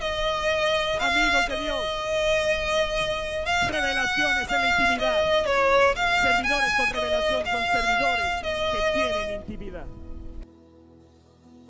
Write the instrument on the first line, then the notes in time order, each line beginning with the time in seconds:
violin
0.00 D#5
0.99 F5
1.49 D#5
3.45 F5
3.72 F#5
4.48 F5
4.98 D#5
5.45 C#5
5.95 F5
6.43 G#5
6.94 D#5
7.45 F5
8.43 D#5